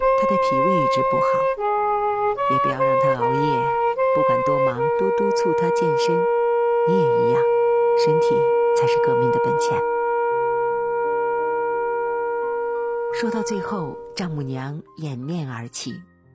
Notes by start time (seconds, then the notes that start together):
0.00 C5
1.56 G#4
2.34 C#5
2.77 C5
3.18 A#4
3.95 C5
4.74 A#4